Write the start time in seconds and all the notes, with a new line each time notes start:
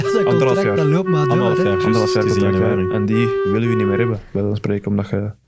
0.00 G4
1.02 F#4
3.08 G4
3.61 F#4